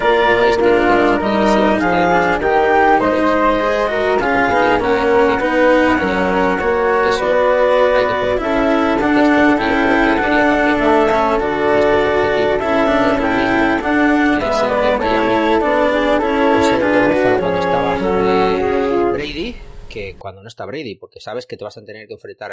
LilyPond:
<<
  \new Staff \with { instrumentName = "clarinet" } { \time 4/4 \tempo 4 = 100 d''4 ais'4 dis''4 f''4 | g''4 dis''2 f''4 | fis''1 | d''2 e''4 fis''4 |
g''4 fis''4 e''4 d''4~ | d''4 e''4 g''4 fis''4 | e''8 d''8 cis''4 d''4 cis''4 | b'4 cis''4 a'4 gis'4 | }
  \new Staff \with { instrumentName = "flute" } { \time 4/4 ais'4 f'4 ais'4 gis'4 | g'4 c''4. ais'8 gis'4 | ais'4 b'4 ais'4 cis''4 | b'2 a'2~ |
a'1~ | a'1 | b'4 a'4. gis'8 a'4 | gis'8 fis'8 gis'4 fis'4. f'8 | }
  \new Staff \with { instrumentName = "cello" } { \time 4/4 f'4 d'4 dis'4. d'8 | dis'2 gis'8 fis'8 f'8 dis'8 | cis'4 dis'4 cis'4 fis'4~ | fis'2 e'4 d'4 |
e'4 d'4. cis'8 fis'4~ | fis'4 e'8 d'8 e'4 d'4 | b4 e'4 d'4 e'4 | f'8 fis'8 cis'2. | }
  \new Staff \with { instrumentName = "bassoon" } { \time 4/4 ais4. gis8 g4 f4 | dis4 gis2 cis'8 b8 | ais4 b4 fis4 ais4 | b2 cis'4 d'4 |
cis'4 d'4 a4 d4~ | d4 cis'2 d'4 | gis4 a4 b4 cis'4 | d'4 f4 fis4 cis4 | }
>>